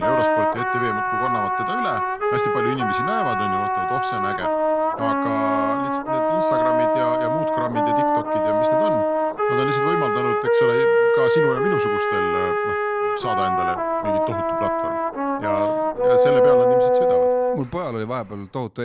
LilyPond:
\new Staff \with { instrumentName = "trombone" } { \time 4/4 \tempo 4 = 109 dis'4 fis'2. | gis'4 fis'2. | dis'4 cis'2 dis'4~ | dis'2 d'4 dis'4~ |
dis'4 gis'2 ais'4~ | ais'4 gis'2. | fis'4 e'8 dis'8 e'4. cis'8 | dis'4 b2. | }